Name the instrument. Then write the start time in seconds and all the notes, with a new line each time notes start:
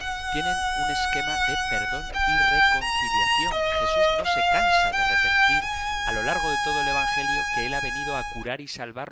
violin
0.00 F#5
2.13 G5
2.81 A#5
3.51 D#5
4.24 F5
4.92 G5
5.61 G#5